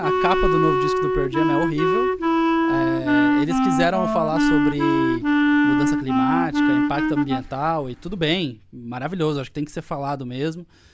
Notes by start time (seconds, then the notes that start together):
0.00 F#4
1.30 E4
1.74 F#4
2.18 E4
3.02 D4
3.46 C4
3.90 A3
4.32 D4
4.76 E4
5.21 D4
6.04 C4
6.51 D4
6.91 D#4
7.12 D4
7.27 C4